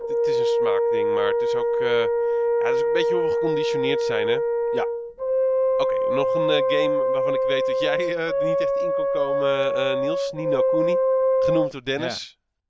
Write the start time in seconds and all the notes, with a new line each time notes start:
0.00 A#4
5.18 C5
8.25 C#5
10.35 C5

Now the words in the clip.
het is een smaakding, maar het is ook, eh, ja, het is ook een beetje hoe we geconditioneerd zijn, hè? Ja. Oké, nog een eh, game waarvan ik weet dat jij eh, er niet echt in kon komen, eh, Niels. Nino Kuni. Genoemd door Dennis.